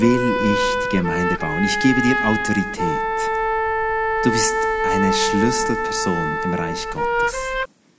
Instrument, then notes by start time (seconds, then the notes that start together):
oboe
0.00 B4
1.03 A4
1.39 G#4
2.77 A4
6.96 A#4
7.32 C5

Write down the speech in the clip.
will ich die Gemeinde bauen. Ich gebe dir Autorität. Du bist eine Schlüsselperson im Reich Gottes.